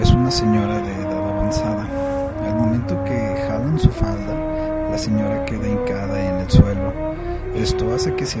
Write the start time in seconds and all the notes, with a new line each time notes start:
0.00 F4
0.94 D#4
1.85 C#4
2.30 D#4
2.77 C#4
3.70 F#4
3.95 E4
4.16 D#4
5.06 C#4
5.56 B3
6.00 C#4
6.46 B3
6.72 C#4
6.92 D#4
7.16 F4
7.41 F#4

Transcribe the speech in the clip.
es una señora de edad avanzada. Al momento que jalan su falda, la señora queda hincada en el suelo. Esto hace que se